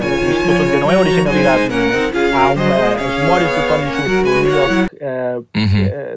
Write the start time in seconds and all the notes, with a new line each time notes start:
0.00 C#3 F4 C#5 G#5
0.21 D#3
0.44 F3
0.64 C#3
0.84 F#3 F#4 A#5
1.10 F3
1.25 F#3 D#4 C5 G#5
1.52 G#3
1.69 A#3 C#4 A#4 F#5
1.92 C4 D#4
2.11 C#4 F4 G#4 F5
2.32 F#4 A#4
2.55 F#3 G#4 C5 D#5
2.76 G#3
2.97 C#4 C#5 F5
3.41 B3
3.84 A#3 C#4
3.92 F#5
4.05 F#3 F#4 A#4
4.23 G#3 B4 G#5
4.43 A#3 C#5
4.49 F#5
4.67 F#3 E4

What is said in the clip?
isto que eu estou a dizer não é originalidade nenhuma. Há uma as memórias do Tony Judd no New York uh, uhum.